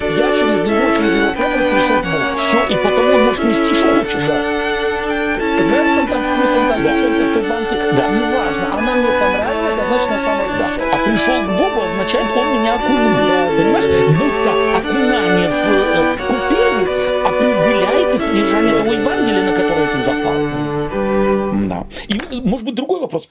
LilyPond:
<<
  \new Staff \with { instrumentName = "violin" } { \time 4/4 \tempo 4 = 89 d''4 e''8 fis''8 g''4 fis''8 e''8 | d''4 e''4 fis''4. g''8 | a''4 g''2 fis''4~ | fis''4 gis''4 a''2 |
gis''4 a''2.~ | a''4.~ a''16 g''16 fis''4 g''4 | fis''4 d''2 e''4 | fis''2. b'4 | }
  \new Staff \with { instrumentName = "violin" } { \time 4/4 a'2 b'4 cis''4 | b'4 a'2.~ | a'4 b'4 a'2~ | a'4 b'4 cis''2 |
b'8 d''4 cis''4. d''4 | a'4 cis''4 d''2 | cis''4 b'2 a'4~ | a'2. g'4 | }
  \new Staff \with { instrumentName = "viola" } { \time 4/4 fis'4 e'4 d'4 cis'4 | fis'4 e'4 d'2 | e'4 d'4 e'4 d'4~ | d'2 e'2~ |
e'2. fis'4 | e'8 fis'8 g'4 a'4 d'8 e'8 | fis'2 g'4 e'4 | d'1 | }
  \new Staff \with { instrumentName = "cello" } { \time 4/4 d'4 cis'4 b4 ais4 | b4 cis'4 d'2 | cis'4 b4 cis'4 d'4~ | d'8 cis'8 b4 a8 b8 cis'8 d'8 |
e'4 a2 d'4 | cis'4 a4 d'4 b4 | ais4 b2 cis'4 | d'2 d4 g4 | }
>>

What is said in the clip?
Опыт. Я через него, через его проповедь пришел к Богу. Все, и потому он может нести, что хочешь. Да. Какая уж там там вкусом там да. сгущенка в той банке, да. неважно. Она мне понравилась, а значит, она самая лучшая. Да. А пришел к Богу означает, он меня окунул. Да, да, Понимаешь? Да. Будто окунание в э, купели определяет и содержание да, того да, Евангелия, да. на которое ты запал. Mm. Да. И, может быть, другой вопрос.